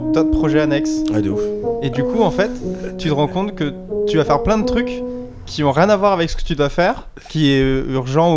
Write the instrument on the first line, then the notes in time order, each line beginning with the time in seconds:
tuba
0.00 D#4
1.30 G#3
1.62 A#3
1.94 B3
2.63 F#3
3.88 G#3
4.25 A#3
4.61 B3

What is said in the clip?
d'autres projets annexes? Ouais, de ouf. Et du coup, en fait, tu te rends compte que tu vas faire plein de trucs qui ont rien à voir avec ce que tu dois faire, qui est euh, urgent